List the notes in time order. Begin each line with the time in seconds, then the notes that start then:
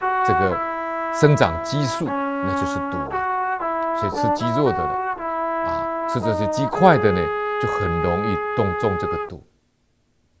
0.01 F#4
0.50 E4
2.06 C#4
3.11 F#4
3.60 E4
4.14 D4
4.39 E4
4.65 F#4
5.17 E4
6.21 D#4
6.73 G#4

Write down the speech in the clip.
这个生长激素，那就是毒啊。所以吃鸡肉的人啊，吃这些鸡块的呢。就很容易动中这个毒